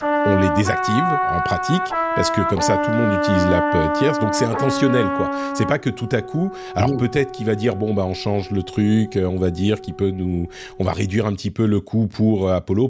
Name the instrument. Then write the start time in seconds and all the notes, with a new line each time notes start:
trombone
0.01 D4
0.64 F#4
1.91 E4
2.58 D4
4.56 C#4
5.78 F#4